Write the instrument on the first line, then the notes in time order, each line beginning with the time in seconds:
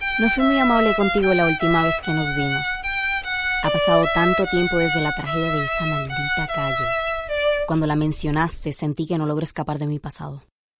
violin
0.00 G5
0.38 E5
0.99 F5
1.22 G5
1.59 E5
2.02 F#5
2.82 G5
3.23 F#5
3.64 D5
4.03 E5
4.43 F#5
5.25 E5
6.09 F#5
6.48 E5
7.28 D5